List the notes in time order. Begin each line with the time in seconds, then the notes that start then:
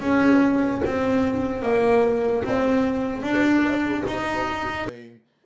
0.00 C#4
0.85 C4
1.62 A#3
2.44 C4
3.22 D4
4.07 D#4